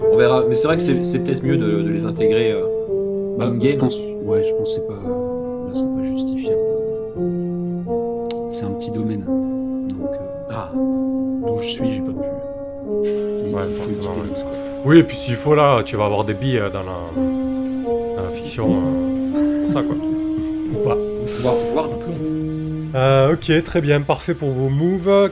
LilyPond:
\new Staff \with { instrumentName = "tuba" } { \time 4/4 \tempo 4 = 84 a4 f4 e4 a4 | g4 gis4 a4 b4 | c'4 a4 f4 ais4~ | ais4 c'4 cis'4 c'4 |
ais8 c'8 cis'4 gis2 | cis'1 | c'4 ais4 c'4 d'4 | dis'4 gis4 ais4 dis4 | }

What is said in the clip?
On verra. Mais c'est vrai que c'est c'est peut-être mieux de, de les intégrer. euh, Bah, In-game. je pense, ouais, je pense que c'est pas, là, c'est pas justifiable. C'est un petit domaine, donc euh, Ah. d'où je suis, j'ai pas pu. Il, Ouais, il faut forcément, ouais. quoi. Oui, et puis s'il faut, là, tu vas avoir des billes euh, dans la, dans la fiction. euh, pour ça, quoi. Ou pas. Voir, voir du plomb. Euh, ok, très bien, parfait pour vos moves.